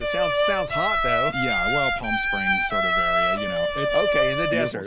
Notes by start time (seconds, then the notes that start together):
0.00 D5
0.70 E5
1.32 F5
2.03 G5
2.70 E5
3.36 D5